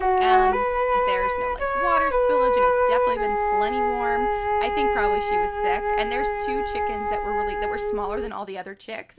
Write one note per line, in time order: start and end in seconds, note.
0.00 0.51 F#4
0.51 1.57 B4
1.59 2.11 C#5
2.11 3.15 B4
3.15 8.28 G#4